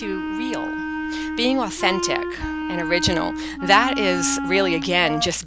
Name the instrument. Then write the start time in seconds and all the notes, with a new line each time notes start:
clarinet
0.00 D#4
1.76 F4
2.37 D#4
3.55 C#4
4.99 A#3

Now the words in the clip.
you real. Being authentic and original, that is really, again, just